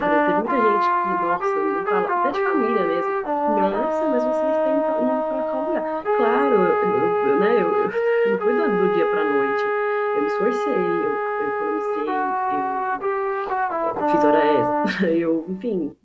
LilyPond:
\new Staff \with { instrumentName = "trombone" } { \time 4/4 \tempo 4 = 129 d'4 f'2 g'4 | gis'8 f'8 g'2 d'4 | dis'1~ | dis'4 gis'2.~ |
gis'4 ais'4 gis'2~ | gis'1~ | gis'2 fis'2 | g'4 fis'8 e'8 d'2 | }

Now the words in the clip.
Teve muita gente que, nossa, não fala, até de família mesmo. Nossa, mas você está indo para qual lugar? Claro, eu, eu, eu né, eu, eu, não foi do, do dia para a noite. Eu me esforcei, eu, eu economizei, eu é, fiz hora extra, eu, enfim,